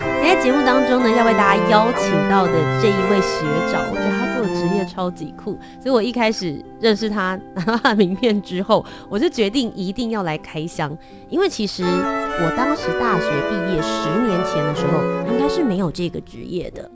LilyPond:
<<
  \new Staff \with { instrumentName = "violin" } { \time 4/4 \tempo 4 = 122 c''4 d''4 e''4 d''4~ | d''4 e''2 f''4 | g''4 a''4 g''2~ | g''1~ |
g''1~ | g''1 | a''8 e''8 fis''8 e''8 d''2 | cis''4 d''4 b'4 a'4 | }
  \new Staff \with { instrumentName = "trumpet" } { \time 4/4 g'2 c''2 | b'4 c''2. | ais'4 c''2.~ | c''1~ |
c''1~ | c''1 | a'2 b'2 | a'2 gis'4 fis'4 | }
  \new Staff \with { instrumentName = "horn" } { \time 4/4 e'4 d'4 a'2 | g'2. c'4 | d'8 e'8 f'4 e'2~ | e'1~ |
e'1~ | e'1~ | e'4 d'8 e'8 fis'4 e'4~ | e'4 a8 b8 cis'2 | }
  \new Staff \with { instrumentName = "double bass" } { \time 4/4 c'4 b4 a8 g8 f4 | g4 c4 ais4 a4 | g4 f4 c'2~ | c'1~ |
c'1~ | c'1 | cis'4 d'4 b8 a8 gis4 | a8 gis8 fis4 f4 fis4 | }
>>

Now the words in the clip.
今天节目当中呢，要为大家邀请到的这一位学长，我觉得他做的职业超级酷，所以我一开始认识他拿到名片之后，我就决定一定要来开箱，因为其实。我当时大学毕业十年前的时候，应该是没有这个职业的。